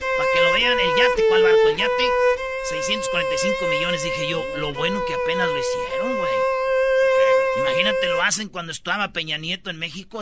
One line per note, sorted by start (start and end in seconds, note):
0.01 0.59 C5
0.60 1.16 B4
1.16 1.74 A4
1.78 2.36 B4
2.36 4.72 C5
4.74 5.89 B4
5.89 8.24 C5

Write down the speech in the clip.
Para que lo vean. El yate, ¿cuál barco? El yate. 645 millones, dije yo. Lo bueno que apenas lo hicieron, güey. ¿Por qué? Imagínate, lo hacen cuando estaba Peña Nieto en México.